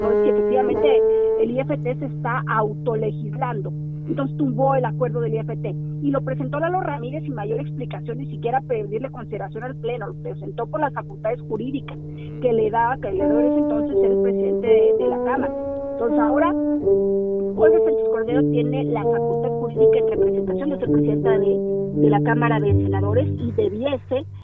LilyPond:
\new Staff \with { instrumentName = "tuba" } { \time 4/4 \tempo 4 = 82 gis4 a4 d2~ | d1~ | d1~ | d1~ |
d2 d'4 g4 | a8 b8 cis'4 d'4 g4 | a4 d4 ais4 a8 g8 | fis8 d8 g4 d4 g,4 | }